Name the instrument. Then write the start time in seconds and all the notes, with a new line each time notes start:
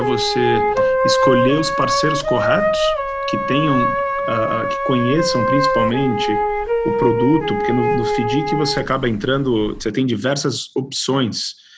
flute
0.00 G#4
0.74 C5
1.48 C#5
2.23 D#5
2.96 C#5
5.16 C5
5.92 G#4
6.66 A#4
7.40 G#4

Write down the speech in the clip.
você escolher os parceiros corretos que tenham, uh, que conheçam principalmente o produto, porque no, no FDIC você acaba entrando, você tem diversas opções